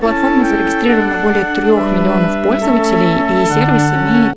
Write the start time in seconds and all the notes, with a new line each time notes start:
0.00 C#4 E4 A4 A5
0.41 G5
0.86 D4 F#5
1.75 G3 B4 E5
2.60 A3 C#4 A4
3.47 D3 D4 F#5
3.92 C#4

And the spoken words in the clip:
платформе зарегистрировано более трех миллионов пользователей, и сервис имеет